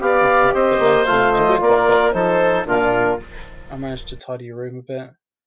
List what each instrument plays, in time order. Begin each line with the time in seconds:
0.00 bassoon B3, trombone G4, oboe D5, clarinet F5
0.53 bassoon C4, oboe C5, clarinet D#5
0.79 bassoon A#3
1.06 bassoon A3, trombone F4, clarinet F5
1.31 clarinet D#5
1.60 bassoon A#3, oboe A#4, clarinet D5
2.12 bassoon F3, trombone D#4, oboe A4, clarinet C5
2.65 bassoon A#2, trombone D4, oboe F4, clarinet A#4